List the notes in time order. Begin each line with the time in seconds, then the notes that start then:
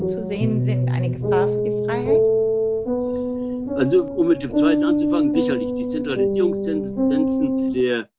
0.00 F#3
0.39 B2
1.22 G#3
2.05 A3
2.85 B3
3.67 C#4
4.52 D4
5.33 B3
6.15 G3
6.96 C4